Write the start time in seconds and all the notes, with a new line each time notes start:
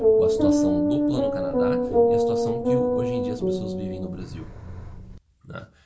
0.00 A3
0.39 D4
1.16 C#4
1.53 B3
1.92 A#3
2.64 B3
3.40 F#3